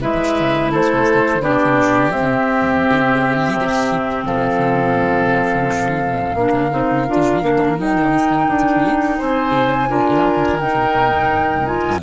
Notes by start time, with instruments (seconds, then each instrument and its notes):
0.00 bassoon G#3, clarinet E4, oboe B4, flute E5
0.70 bassoon A3, oboe A4, flute C5
1.40 bassoon B3, clarinet D4, oboe G4, flute D5
2.11 bassoon C4, clarinet C4, flute E5
3.52 bassoon C3
4.25 bassoon F3, oboe A4, flute F5
6.34 bassoon A#3, clarinet D4, oboe A#4
6.70 bassoon C4, clarinet D#4
7.08 bassoon D4, clarinet F4
7.41 bassoon A#3, clarinet D4
7.77 clarinet D#4, bassoon D#4, flute G5
8.47 bassoon D4
9.18 bassoon C4, oboe C5, flute G#5
9.88 bassoon D4, clarinet F4, oboe A#4
10.59 bassoon D#4, clarinet D#4, flute G5
11.66 clarinet F4, flute G#5